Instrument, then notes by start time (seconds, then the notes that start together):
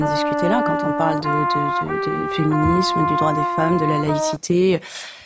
trombone
0.00 D4
1.23 F4
1.88 G4
2.50 F4
4.06 D#4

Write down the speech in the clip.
de discuter là, quand on parle de, de- de- de féminisme, du droit des femmes, de la laïcité.